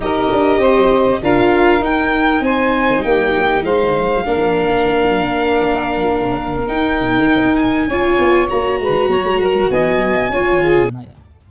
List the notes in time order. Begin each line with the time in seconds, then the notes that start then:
0.00 D#4 G4 A#4 D#5
0.31 D4
0.57 C4 C5
1.22 D4 F4 A#4 F5
1.80 D#4 G5
2.40 C4 C5 G#5
3.02 A#3 G4 G5
3.62 G#3 C5 F5
4.24 A#3 D4 A#4
6.67 D#4 G5
7.55 G#5
7.87 C#4 F4 C#5
8.18 B3
8.48 A#3 F#4 A#5
8.80 G#3 B4
9.06 F#3 C#5
9.40 A#4
9.70 B3 D#5 G#5
10.29 C#4 F4 C#5
10.61 G#4